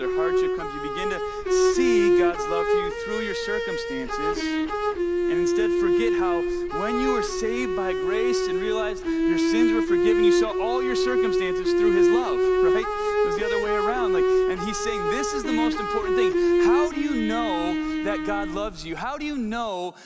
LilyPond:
\new Staff \with { instrumentName = "viola" } { \time 4/4 \tempo 4 = 103 fis'4 gis'4. fis'8 f'4 | gis'4 ais'2 gis'8 dis'8 | gis'8 f'2. gis'8~ | gis'8 fis'2. e'8~ |
e'4 f'4 fis'2 | f'4 fis'4 gis'4 ais'8 gis'8 | fis'4 gis'4. dis'8 gis'8 fis'8 | f'4 dis'2. | }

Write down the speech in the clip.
or hardship comes, you begin to see God's love for you through your circumstances and instead forget how when you were saved by grace and realized your sins were forgiven, you saw all your circumstances through his love, right? It was the other way around. Like, and he's saying, this is the most important thing. How do you know that God loves you? How do you know